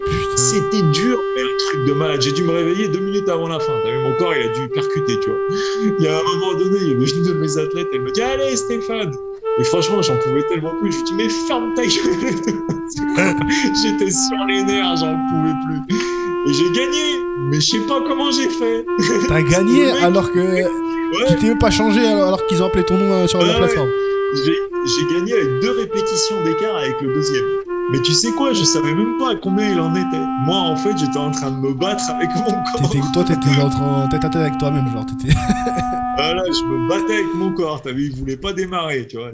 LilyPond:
\new Staff \with { instrumentName = "clarinet" } { \time 4/4 \tempo 4 = 51 g'2. a'4 | g'1 | a'4 e'2 d'4 | c'4. f'4. e'4 |
f'4. e'8 d'4 a'4 | g'4 f'8 g'8 a'4 g'8 f'8 | e'4 c'2 b4 | c'2 b4 e'4 | }